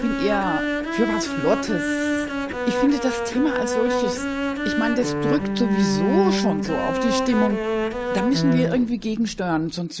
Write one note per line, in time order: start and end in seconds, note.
0.00 0.42 C#4
0.43 0.84 D4
0.84 1.25 E4
1.25 1.66 C#4
1.67 2.28 D4
2.28 2.48 C#4
2.52 2.90 B3
2.90 3.31 A#3
3.34 4.16 B3
4.16 4.56 C#4
4.56 4.98 D4
5.02 5.38 D3
5.38 6.63 G3
6.67 7.30 C4
7.30 7.50 B3
7.50 7.91 A3
7.91 8.33 B3
8.33 8.74 E3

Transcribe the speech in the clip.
bin eher für was Flottes. Ich finde das Thema als solches, ich meine, das drückt sowieso schon so auf die Stimmung. Da müssen wir irgendwie gegensteuern, sonst